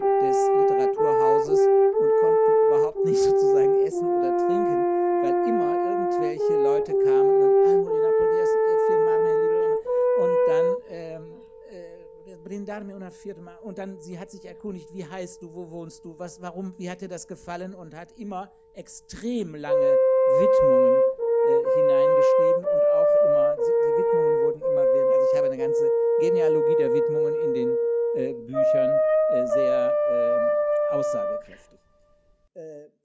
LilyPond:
\new Staff \with { instrumentName = "horn" } { \time 4/4 \tempo 4 = 61 g'4 a'8 g'8 a'4 g'4 | f'2~ f'8 gis'8 g'4 | a'2 b'4 a'4~ | a'1~ |
a'1 | c''4. ais'8 c''4 d''4 | ais'4 c''4 ais'2~ | ais'4 dis''4 d''2 | }